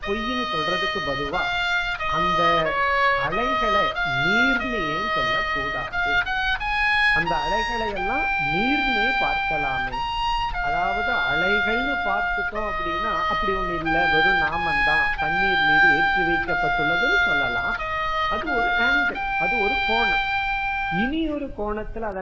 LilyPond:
\new Staff \with { instrumentName = "oboe" } { \time 4/4 \tempo 4 = 91 dis''2 f''4 dis''4 | cis''4 dis''4 f''4 dis''4~ | dis''4 f''8 fis''8 gis''4 ais''4 | g''2. ais''4 |
f''2. dis''4~ | dis''4 g''4 gis''4 g''4~ | g''4 f''2 dis''4 | f''4 g''2. | }